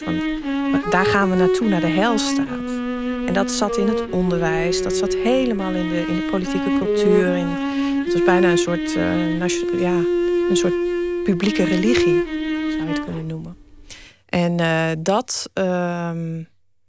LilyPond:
\new Staff \with { instrumentName = "viola" } { \time 4/4 \tempo 4 = 147 dis'4 cis'4 gis'4 fis'4 | dis'4 cis'4 b2~ | b4 ais4 fis2~ | fis4.~ fis16 dis'2 cis'16~ |
cis'8. gis4 cis'2 f'16~ | f'4~ f'16 dis'4.~ dis'16 f'4~ | f'1 | dis'4 f'4 dis'4. d'8 | }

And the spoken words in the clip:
Van, daar gaan we naartoe, naar de helstaat. En dat zat in het onderwijs, dat zat helemaal in de, in de politieke cultuur. In, dat was bijna een soort, eh, ja, een soort publieke religie, zou je het kunnen noemen. En eh, dat ehm,